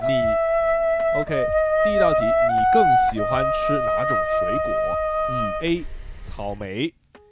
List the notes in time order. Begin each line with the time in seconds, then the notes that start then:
0.00 E5
1.26 D#5
2.19 E5
2.48 F#5
3.15 D#5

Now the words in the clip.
啊你，OK，第一道题，你更喜欢吃哪种水果 嗯？A. 草莓